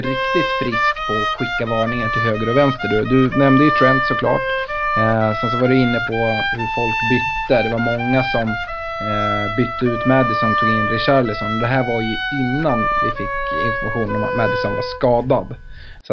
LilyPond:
\new Staff \with { instrumentName = "oboe" } { \time 4/4 \tempo 4 = 128 c''4. d''8 dis''4 f''8 dis''8 | d''4 dis''4 f''8 dis''8 d''4~ | d''4 c''4 d''4 e''4 | f''4 g''4 a''2 |
g''8 f''8 g''4 f''8 e''4.~ | e''4 d''2. | e''4 fis''2 d''4 | cis''2 b'2 | }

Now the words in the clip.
riktigt frisk på att skicka varningar till höger och vänster. Du, du nämnde ju Trent såklart. Sen så var du inne på hur folk bytte. Det var många som Eh, bytte ut Madison och tog in Richarlison. Det här var ju innan vi fick information om att Madison var skadad. Så